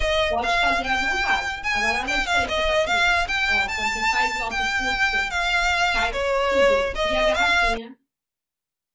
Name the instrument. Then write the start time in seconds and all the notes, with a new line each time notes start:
violin
0.00 D#5
0.42 F5
0.83 G5
1.63 G#5
2.07 G5
2.26 F5
2.48 D#5
2.86 F5
3.28 G5
3.68 A5
4.50 G5
5.30 F5
6.12 C#5
6.95 D#5
7.34 F5